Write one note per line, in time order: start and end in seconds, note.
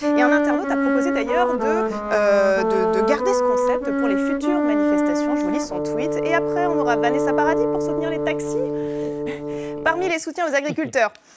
0.01 0.61 D4
0.61 1.24 C#4
1.26 1.58 B3
1.58 1.89 A3
1.89 2.52 G#3
2.55 3.16 A3
3.16 3.80 B3
3.80 4.40 C#4
4.40 5.67 D4
5.68 10.11 D3